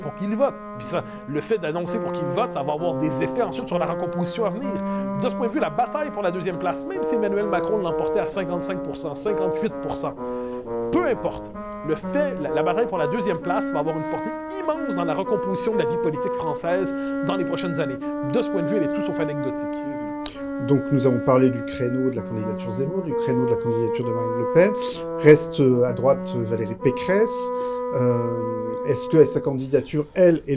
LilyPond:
\new Staff \with { instrumentName = "bassoon" } { \time 4/4 \tempo 4 = 65 gis2 f4 c4 | f4 g4 gis4 cis8 dis8 | e8 dis8 cis4 dis8 cis8 b,8 ais,8 | gis,8 gis8 fis8 dis8 b8 cis'8 dis'4 |
cis'8 b8 ais8 b8 cis'4. d'8~ | d'2 cis'2 | fis4 ais4 b4 e4 | fis4 b2. | }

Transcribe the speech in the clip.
pour qui il vote. Puis ça, le fait d'annoncer pour qui il vote, ça va avoir des effets ensuite sur la recomposition à venir. De ce point de vue, la bataille pour la deuxième place, même si Emmanuel Macron l'emportait à 55% 58% peu importe le fait, la, bataille pour la deuxième place va avoir une portée immense dans la recomposition de la vie politique française dans les prochaines années. De ce point de vue, elle est tout sauf anecdotique. Mhm. Donc nous avons parlé du créneau de la candidature Zemmour, du créneau de la candidature de Marine Le Pen. Reste euh, à droite euh, Valérie Pécresse. Euh, est-ce que sa candidature, elle, est